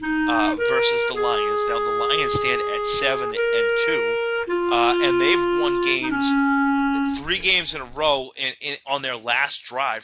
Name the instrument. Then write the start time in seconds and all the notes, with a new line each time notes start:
clarinet
0.00 D#4
0.57 A#4
1.14 G#4
3.34 A#4
4.47 F4
6.00 D#4
6.10 C#4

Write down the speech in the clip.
uh, versus the Lions. Now the Lions stand at seven and two, uh, and they've won games three games in a row in, in, on their last drive.